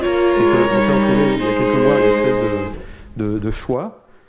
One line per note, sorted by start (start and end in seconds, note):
0.00 0.35 A#3
0.00 0.67 F4
0.00 1.39 A#4
0.00 1.36 C#5
0.35 0.69 G#3
0.71 1.38 G3
0.71 2.73 D#4
1.38 2.73 G#3
1.38 2.73 G#4
1.38 2.73 C5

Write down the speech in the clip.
c'est qu'on s'est retrouvé il y a quelques mois une espèce de choix